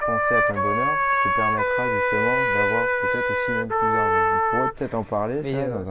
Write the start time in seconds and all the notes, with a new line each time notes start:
0.00 D5
0.55 C#5
1.57 B4
3.70 A4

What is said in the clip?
penser à ton bonheur te permettra justement d'avoir peut-être aussi même plus d'argent. On pourrait peut-être en parler ça, dans